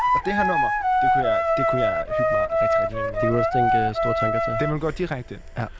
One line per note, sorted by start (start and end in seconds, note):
0.00 0.21 B5
0.23 0.81 G#5
0.81 1.22 F#5
1.22 2.05 E5
2.07 2.48 D#5
2.48 2.90 E5
2.92 3.12 C#5
3.13 3.30 D#5
3.30 3.50 E5
3.50 3.91 F#5
3.94 4.76 E5